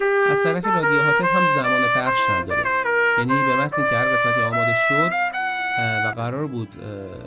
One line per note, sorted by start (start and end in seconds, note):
0.00 0.59 G4
0.63 0.81 A4
0.81 1.22 A#4
1.22 1.63 C5
1.63 2.04 D5
2.05 2.47 C5
2.49 2.64 D5
2.64 2.84 C5
2.84 3.25 A#4
3.28 3.69 C5
3.72 4.51 D5
4.51 5.10 E5
5.10 5.31 F5
5.33 6.13 F#5